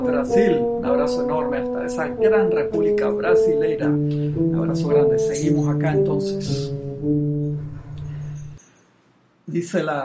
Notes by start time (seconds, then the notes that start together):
0.00 B3
0.29 A#3
0.83 B3
2.17 A3
2.70 G#3
3.24 A3
3.78 D3
4.35 E3
4.88 A3
5.41 D3
5.92 G3
6.47 C#3
7.00 D3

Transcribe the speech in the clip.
Brasil, un abrazo enorme hasta esa gran república brasileira. Un abrazo grande. Seguimos acá entonces. Dice